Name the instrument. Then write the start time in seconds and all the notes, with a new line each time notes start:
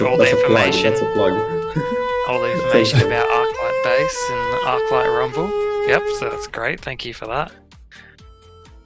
violin
0.00 B4
0.58 A4
1.74 B4
2.32 C5
2.97 A4
3.54 C5
4.13 B4
4.71 A4
5.30 G#4